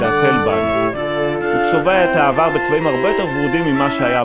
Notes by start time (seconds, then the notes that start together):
0.00 D3 A4 D5 F#5
0.47 A2 C#5 E5
0.72 G4
0.92 D3 F4 A4 D5
1.39 D4 F5
1.84 C4 E4 C5 G5
2.32 F4 A5
2.79 E4 G4 A#5
3.25 F4 A5
3.69 C#4 E4 E5
3.97 G5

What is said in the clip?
להתל בנו. הוא צובע את העבר בצבעים הרבה יותר ורודים ממה שהיה